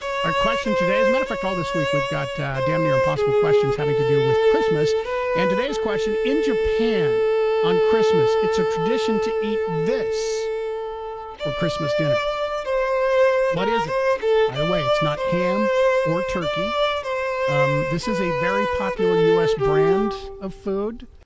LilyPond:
\new Staff \with { instrumentName = "violin" } { \time 4/4 \tempo 4 = 95 cis''4 c''4 cis''2 | c''4 gis'4 a'2 | b'4 a'2.~ | a'1~ |
a'2 d''2 | c''4. ais'8 c''8 a'8 d''4 | c''2 d''4 c''4~ | c''8 b'4. a'4 g'4 | }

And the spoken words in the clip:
Our question today, as a matter of fact, all this week, we've got uh, damn near impossible questions having to do with Christmas. And today's question in Japan on Christmas, it's a tradition to eat this for Christmas dinner. What is it? By the way, it's not ham or turkey. Um, this is a very popular U.S. brand of food,